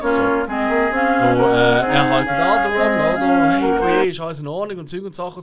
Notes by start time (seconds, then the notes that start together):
0.00 A#3 C#4 F4 C#5
0.46 G#3 C4 G#4 D#5
0.68 A#3
0.90 C4 C#4 F5
1.33 A#3 A#4 F#5
1.79 C4 G#4
1.85 D#4
2.24 C#4 F5
2.71 G#3 C4 D#5
3.15 C#4 F5
3.59 A#3 A#4 F#5
3.80 D#4 C5